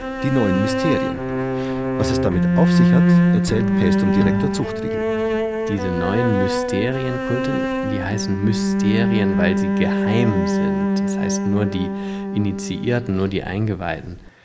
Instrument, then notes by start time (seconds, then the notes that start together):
cello
0.00 C4
1.15 C3
2.32 F3
3.50 G3
4.62 A3
5.77 B3
6.92 C4
8.07 G3